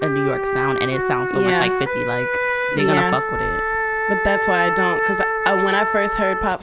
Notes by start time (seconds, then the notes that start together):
0.00 G4
0.91 F#4
1.85 B4
2.78 A4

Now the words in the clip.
a New York sound and it sounds so Yeah. much like Fifty. Like they're Yeah. gonna fuck with it. But that's why I don't. Because when I first heard Pop